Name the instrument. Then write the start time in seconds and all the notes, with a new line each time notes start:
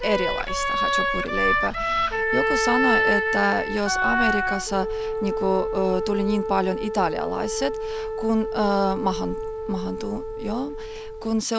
oboe
0.00 B4
0.46 C#5
1.26 D5
1.72 E5
2.10 A4
3.84 F#4
4.66 A4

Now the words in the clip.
erilaista hachapuri-leipää. Joku sanoi, että jos Amerikassa niin kuin, tuli niin paljon italialaiset, kun äh, maahan, maahantuu, joo, kun se